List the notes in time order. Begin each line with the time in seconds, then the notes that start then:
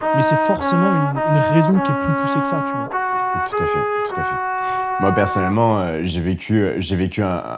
0.01 D#4
0.59 C#4
1.15 D#4
1.73 C#4
2.92 F#4
3.51 G#4
4.10 F#4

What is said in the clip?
Mais c'est forcément une, une raison qui est plus poussée que ça, tu vois. Tout à fait, tout à fait. Moi personnellement, euh, j'ai vécu, euh, j'ai vécu un,